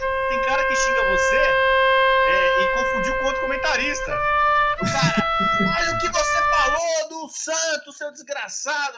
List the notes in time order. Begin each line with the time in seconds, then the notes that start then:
0.00 C5
4.09 D5
4.76 E5
6.13 D5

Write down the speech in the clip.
tem cara que xinga você é, e confundiu com outro comentarista. O cara, olha o que você falou do Santos, seu desgraçado.